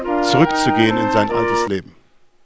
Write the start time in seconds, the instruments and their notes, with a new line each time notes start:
0.00 bassoon D4, clarinet F4, oboe A#4
0.06 flute F5
0.44 bassoon D#4, clarinet D#4, flute G5
0.85 bassoon C4, oboe C5, flute A5
1.27 bassoon A#3, clarinet F4, oboe D5, flute A#5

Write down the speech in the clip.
zurückzugehen in sein altes Leben.